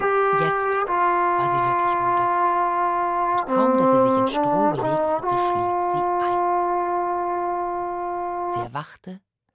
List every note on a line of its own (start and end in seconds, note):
0.00 0.86 G4
0.87 3.47 F4
3.47 4.32 C4
4.32 4.75 D4
4.81 5.21 D#4
5.21 8.67 F4